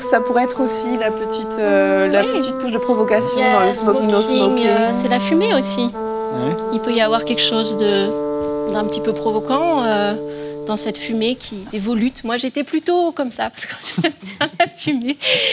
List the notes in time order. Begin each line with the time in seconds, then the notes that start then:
0.00 B3
0.54 A3
1.62 D4
2.16 C4
2.71 B3
3.75 A3
4.84 G3
5.92 A3
7.00 D3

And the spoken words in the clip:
Ça pourrait être aussi la petite, euh, la petite touche de provocation dans le smoking, no smoking. C'est la fumée aussi. Il peut y avoir quelque chose de, d'un petit peu provoquant dans cette fumée qui est volute. Moi, j'étais plutôt comme ça, parce que j'aime bien la fumée.